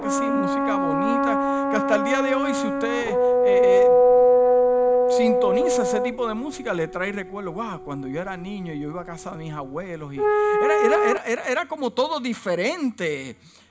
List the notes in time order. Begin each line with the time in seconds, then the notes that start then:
0.00 C#4
3.07 B3
6.12 F#4
10.17 G#4